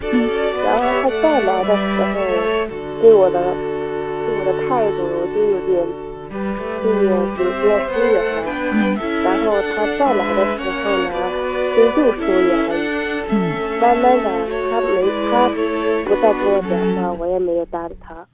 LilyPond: <<
  \new Staff \with { instrumentName = "violin" } { \time 4/4 \tempo 4 = 112 d''4. e''8 fis''4 e''4~ | e''4 d''2.~ | d''1~ | d''4.~ d''16 e''4 fis''4 g''16~ |
g''8. e''4 fis''4 e''4 fis''16~ | fis''8. d''2 e''4 fis''16~ | fis''8. e''2~ e''16 cis''4 | d''4 cis''4 b'4 a'4 | }
  \new Staff \with { instrumentName = "violin" } { \time 4/4 a'4 b'8 cis''8 d''2 | cis''4 a'2.~ | a'2.~ a'8. b'16~ | b'4.~ b'16 c''2 b'16~ |
b'8. a'2 b'4 cis''16~ | cis''8. b'2 a'4~ a'16~ | a'1 | b'4 a'4 fis'2 | }
  \new Staff \with { instrumentName = "viola" } { \time 4/4 fis'4. g'8 a'4 b'4 | a'4 fis'2.~ | fis'2.~ fis'8. g'16~ | g'2~ g'8. a'4 d'16~ |
d'8. e'4 d'2 cis'16~ | cis'8. fis'4. g'8 e'4 d'16~ | d'8. cis'2~ cis'16 fis'4 | e'2 d'4 cis'4 | }
  \new Staff \with { instrumentName = "cello" } { \time 4/4 d'8 cis'8 b4 a4 g4 | a4 d2.~ | d2.~ d8. g16~ | g16 a8 g4 c'4 b8 a8 b16~ |
b8. cis'4 d'4 gis4 ais16~ | ais8. b2 cis'4 d'16~ | d'8. a2.~ a16 | gis4 a4 b4 fis4 | }
>>